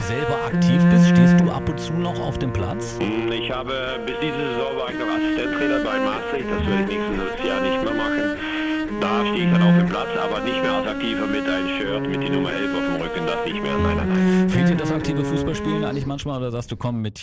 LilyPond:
\new Staff \with { instrumentName = "cello" } { \time 4/4 \tempo 4 = 120 ais4 f2 ais,4~ | ais,2.~ ais,8. ais16~ | ais4.~ ais16 dis'4 d'4 c'16~ | c'16 ais8 gis8 g8 gis8 ais8 c'4 d'16~ |
d'8. dis'4 gis4 f4 ais16~ | ais8. c'4 cis'2 cis16~ | cis4 cis'4 ais4 gis4 | fis4 f8 dis8 cis4 gis4 | }